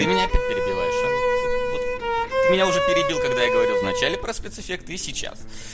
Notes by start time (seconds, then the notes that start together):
0.00 A#4
0.29 B4
1.99 A#4
2.30 C5
2.57 C#5
3.12 B4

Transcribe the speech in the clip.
Ты меня опять перебиваешь, а вот, вот, вот ты меня уже перебил, когда я говорил в начале про спецэффекты, и сейчас.